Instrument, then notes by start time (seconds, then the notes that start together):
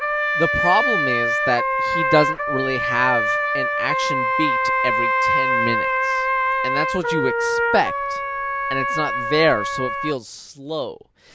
trumpet
0.00 D5
1.57 C5
2.38 D5
3.88 C5
7.03 A#4
7.83 C#5